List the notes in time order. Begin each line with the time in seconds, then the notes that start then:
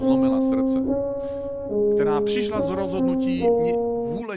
0.00 C4
0.87 C#4
1.69 G#3
2.55 C#4
2.97 C4
3.40 A#3